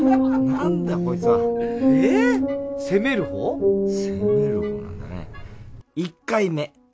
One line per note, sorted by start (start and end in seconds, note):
0.00 0.60 C4
0.61 1.21 F3
1.22 1.80 A#3
1.80 2.39 C4
2.39 3.59 C#4
3.60 4.19 G3
4.19 4.79 G#3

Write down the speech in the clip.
れ。なんだ、こいつは。ええ攻める方？攻める方なんだね。一回目。